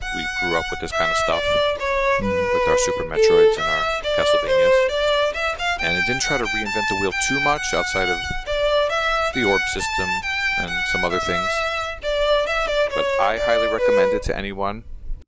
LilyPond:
\new Staff \with { instrumentName = "violin" } { \time 4/4 \tempo 4 = 135 fis''2 e''4 d''4 | cis''4 b'2 a'4 | e''4 d''4 c''4 d''4 | e''8 f''8 g''4 fis''8 g''8 a''4 |
g''4 fis''2 d''4 | e''4 fis''4 a''4 g''4 | fis''4 e''2 d''4 | e''8 d''8 cis''4 d''4 b'4 | }